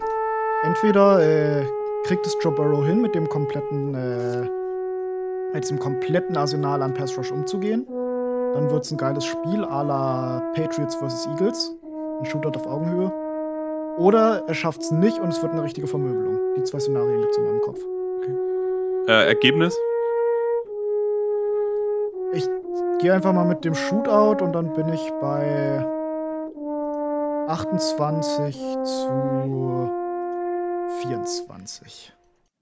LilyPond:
\new Staff \with { instrumentName = "horn" } { \time 4/4 \tempo 4 = 61 a'4 gis'2. | fis'1 | b4 e'2. | dis'2. e'4 |
fis'4 gis'4 fis'4. gis'8 | ais'4 gis'4. fis'8 f'8 dis'8 | cis'4 dis'2 d'4 | dis'8 d'8 c'4 f'2 | }